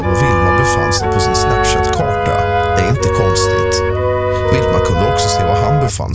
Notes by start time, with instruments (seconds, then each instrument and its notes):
0.00 bassoon B3, clarinet F4, oboe D5, flute G#5
0.97 bassoon A3, clarinet F#4, oboe C#5, flute F#5
1.94 bassoon G#3, clarinet G#4, oboe B4, flute F5
2.93 bassoon A#3, clarinet F#4, oboe C#5, flute C#5
3.91 bassoon B3, oboe B4, flute D#5
4.42 bassoon A#3
4.92 bassoon G#3, clarinet G#4, flute F5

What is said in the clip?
var Vilma befann sig på sin Snapchat-karta är inte konstigt. Vilma kunde också se var han befann